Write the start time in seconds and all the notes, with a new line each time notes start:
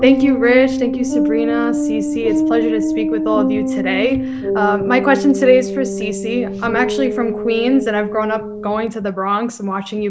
0.00 C4
1.09 D4
2.24 D#4
3.34 C4
4.42 G3
6.66 G#3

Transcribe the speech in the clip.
Thank you, Rich. Thank you, Sabrina, CC. It's a pleasure to speak with all of you today. Um, my question today is for CC. I'm actually from Queens and I've grown up going to the Bronx and watching you